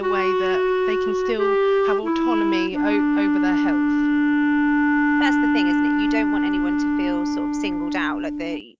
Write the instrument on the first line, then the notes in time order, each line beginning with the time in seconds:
clarinet
0.00 F#4
1.36 G4
2.02 E4
2.71 D4